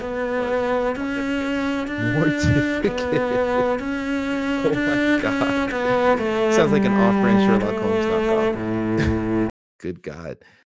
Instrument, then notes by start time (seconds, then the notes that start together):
cello
0.00 B3
0.96 C#4
1.87 D4
2.85 B3
3.79 C#4
4.73 D4
5.22 C#4
5.71 B3
6.18 A3
6.65 G3
7.61 A3
8.54 A2